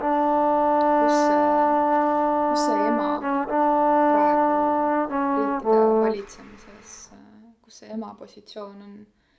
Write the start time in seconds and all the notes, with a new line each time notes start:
0.00 D4
3.21 C#4
3.48 D4
5.09 C#4
5.62 A3